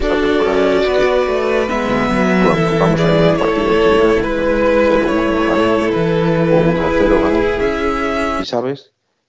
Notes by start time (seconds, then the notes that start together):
0.00 D4 F#4 A4 D5
0.42 C#4
0.84 B3 B4
1.26 A3
1.67 G#3 B3 E5
2.09 F#3
2.52 E3 E4 A4
2.96 G#4 D5
3.36 A3 A4 C#5
4.22 G#3 B4
5.06 A3 C#5
5.51 A4
5.92 E3 B4
6.75 E4 G#4
7.59 C#4 E5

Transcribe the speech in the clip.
esta temporada es que mm, vamos en un partido equilibrado, donde vamos 0-1 ganando o 1-0 ganando, y sabes